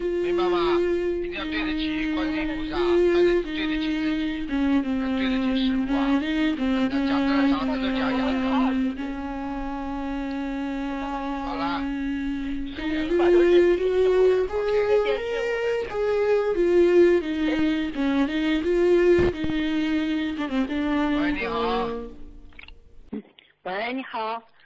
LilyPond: \new Staff \with { instrumentName = "viola" } { \time 4/4 \tempo 4 = 87 f'2 dis'2 | f'4 dis'4. cis'8 c'4~ | c'8 cis'8 dis'8 c'8 cis'4 c'4~ | c'4 cis'2.~ |
cis'2~ cis'8 dis'8 f'4 | fis'4 gis'4 ais'4 gis'4 | f'4 dis'4 cis'8 dis'8 f'4 | dis'4. d'16 c'16 d'4 ais4 | }